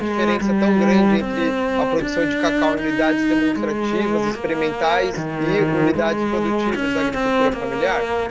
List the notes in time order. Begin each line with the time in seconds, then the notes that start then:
0.00 G#3
0.41 G3
1.19 C4
2.01 D4
2.78 D#4
3.55 G#3
4.34 A#3
5.16 D#3
5.94 G#3
6.75 C#4
7.13 C4
7.52 A#3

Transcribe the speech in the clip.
diferença tão grande entre a produção de cacau em unidades demonstrativas, experimentais e unidades produtivas da agricultura familiar?